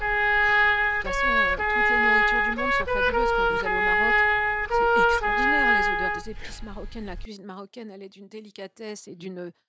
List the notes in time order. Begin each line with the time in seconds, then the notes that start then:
0.00 G#4
1.05 C#5
1.57 G#4
2.57 C#5
2.86 B4
3.12 A#4
3.64 G#4
4.70 A#4
5.21 G#4